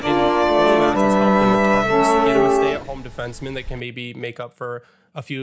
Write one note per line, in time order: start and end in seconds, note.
0.00 0.47 A#3
0.00 1.85 D4
0.00 0.92 F4
0.00 0.94 D5
0.47 0.93 A3
0.92 1.82 G3
0.92 1.85 B4
0.92 2.80 E5
1.82 2.74 A3
1.82 2.78 C#4
1.82 2.30 A4
2.30 2.76 G4